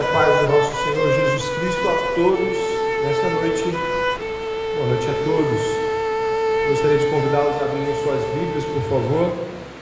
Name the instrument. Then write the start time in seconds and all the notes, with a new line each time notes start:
violin
0.00 B4
0.47 A4
0.72 B4
0.94 C5
1.38 B4
2.33 A4
3.72 B4
4.19 A4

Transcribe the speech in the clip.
a paz do nosso Senhor Jesus Cristo a todos nesta noite. Boa noite a todos. Gostaria de convidá-los a abrirem suas Bíblias, por favor,